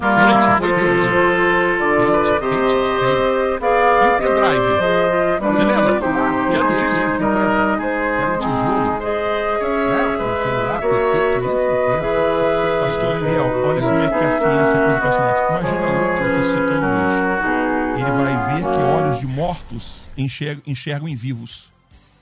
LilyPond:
<<
  \new Staff \with { instrumentName = "flute" } { \time 4/4 \tempo 4 = 100 ais'4 c''2 d''4 | dis''2 f''4 dis''8 d''8 | dis''4 d''4 c''2 | dis''4 c''4 gis'4 dis''4 |
e''2. dis''4 | e''2 b'4 e''4~ | e''4 dis''4 cis''4 b'4 | ais'4 gis'2 fis'4 | }
  \new Staff \with { instrumentName = "oboe" } { \time 4/4 f'8 e'8 a'2~ a'8 b'8 | c''2 d''4 c''4~ | c''4 b'4 g'4 gis'4 | ais'4 gis'4 dis'4 c''4 |
cis''4 b'4 cis''4 b'4~ | b'2. ais'8 gis'8 | fis'2 gis'2 | fis'2 f'4 cis'4 | }
  \new Staff \with { instrumentName = "clarinet" } { \time 4/4 ais4 f'2. | g'2 gis'4 g'4 | gis'8 f'8 d'8 dis'16 f'16 dis'2~ | dis'2 c'4 gis'4~ |
gis'2 fis'2 | gis'2~ gis'8 fis'8 e'8 dis'8 | cis'4 b4 gis4 cis'4~ | cis'4 dis'4 cis'8 b8 ais4 | }
  \new Staff \with { instrumentName = "bassoon" } { \time 4/4 g4 f2 d4 | c4 c'4 b4 c'4 | f4 g4 c4 gis4 | g4 gis2. |
cis'4 gis4 ais4 b4 | e2 dis'4 cis'8 b8 | ais4 b4 f2 | fis4 b,4 cis4 fis,4 | }
>>